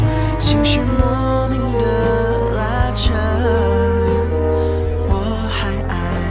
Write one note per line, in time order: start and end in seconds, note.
0.00 0.42 D#4
0.44 0.85 D4
0.85 1.69 C4
1.71 2.55 A#3
2.55 3.40 G#3
3.41 4.26 A#3
4.28 5.12 D#3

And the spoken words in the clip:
情绪莫名的拉扯。我还爱